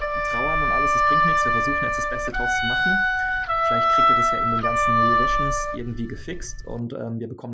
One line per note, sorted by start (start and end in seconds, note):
0.00 2.31 D5
2.32 3.47 F#5
3.47 4.62 E5
4.62 5.77 D5